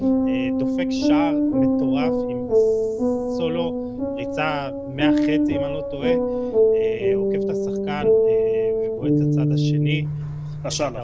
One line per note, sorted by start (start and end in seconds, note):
0.00 1.00 C4
1.01 1.51 D4
1.52 1.99 C4
1.99 2.48 B3
2.48 2.98 A3
2.98 3.98 B3
3.98 4.98 C#4
4.99 5.49 D4
5.50 6.00 C#4
6.01 6.51 B3
6.52 7.00 A3
7.00 8.00 G3
8.00 9.00 A3
9.01 10.01 D3